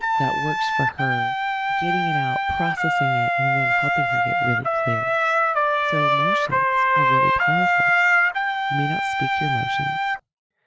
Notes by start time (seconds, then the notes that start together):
0.00 A5
0.97 G5
2.77 F5
4.64 E5
5.54 D5
6.51 C5
7.38 F5
8.34 G5